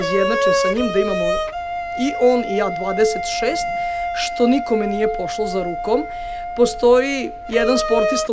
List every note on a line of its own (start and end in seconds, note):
0.00 0.75 C#5
0.76 1.51 D#5
1.52 7.52 F5
7.52 8.27 D#5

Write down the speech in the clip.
izjednačim sa njim, da imamo i on i ja 26, što nikome nije pošlo za rukom. Postoji jedan sportista